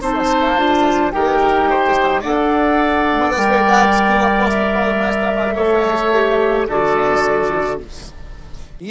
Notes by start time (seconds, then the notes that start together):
0.00 C4 D#4 C5 A5
0.56 D4 F4
1.10 D#4 G4 A#4 G5
1.69 C5
2.21 D4 A4 D5 F#5
3.36 G3 A#4 G5
4.46 E5
5.55 A3 A4 C#5
6.13 G4
6.67 D3 F#4 A4 D5